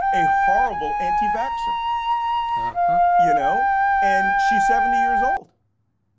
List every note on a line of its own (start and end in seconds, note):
0.00 0.67 G5
0.69 1.36 G#5
1.36 2.71 A#5
2.73 3.38 F5
3.38 5.37 G5